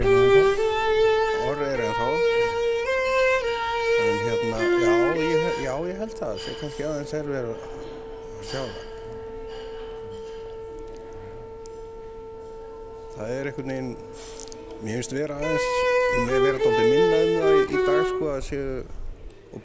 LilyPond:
\new Staff \with { instrumentName = "violin" } { \time 4/4 \tempo 4 = 105 g'4 a'2 ais'4~ | ais'4 c''4 ais'2 | f'4 ais'4 a'2~ | a'1~ |
a'1~ | a'1~ | a'2. b'4~ | b'8 g'8 a'4. g'8 fis'4 | }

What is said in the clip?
er nú ennþá Orri er ennþá. En hérna, já ég, já, ég held það, það er kannski aðeins erfið að sjá það. Það er einhvern veginn, mér finnst vera aðeins, með vera dóldi minna um það í, í dag sko að séu, og